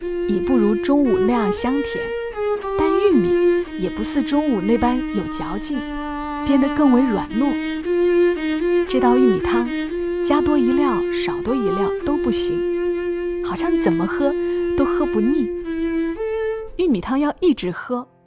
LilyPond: \new Staff \with { instrumentName = "viola" } { \time 4/4 \tempo 4 = 115 f'2 fis'8 gis'8 ais'4~ | ais'8 gis'8 g'4 f'4 dis'4~ | dis'2. d'4~ | d'2 dis'4 f'4 |
dis'8 f'8 fis'4 f'8 dis'8 f'4~ | f'2 g'4 f'4~ | f'2 e'4 f'4~ | f'2 e'4 a'4 | }